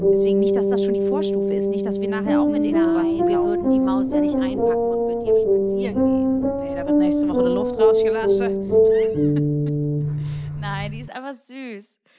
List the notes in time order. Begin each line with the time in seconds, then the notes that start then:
0.00 G3
2.25 D4
2.71 E4
3.19 F4
3.63 C4
4.11 D4
4.31 C4
4.57 A#3
5.25 A3
5.45 G3
5.95 C4
6.41 C#4
6.86 D4
7.33 B3
7.77 A3
8.23 G3
8.70 A3
9.14 D3